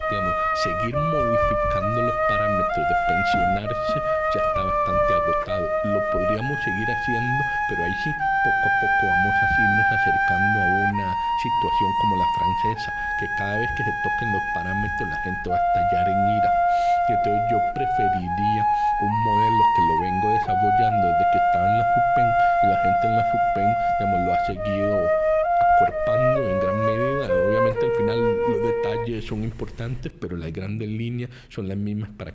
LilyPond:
\new Staff \with { instrumentName = "flute" } { \time 4/4 \tempo 4 = 66 dis''4 d''4 dis''4 f''4 | dis''4 d''4 dis''4 gis''4~ | gis''4 g''2. | ais''2 gis''2~ |
gis''4 f''2~ f''8 fis''8 | gis''4 ais''4 gis''8 fis''8 f''4~ | f''2. dis''4 | f''8 dis''8 cis''4 c''8 ais'4. | }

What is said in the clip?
Digamos, seguir modificando los parámetros de pensionarse ya está bastante agotado. Lo podríamos seguir haciendo, pero ahí sí, poco a poco vamos a irnos acercando a una situación como la francesa, que cada vez que se toquen los parámetros la gente va a estallar en ira. Y entonces yo preferiría un modelo que lo vengo desarrollando desde que estaba en la SUPEN y la gente en la SUPEN, digamos, lo ha seguido acuerpando en gran medida. Obviamente al final los detalles son importantes, pero las grandes líneas son las mismas para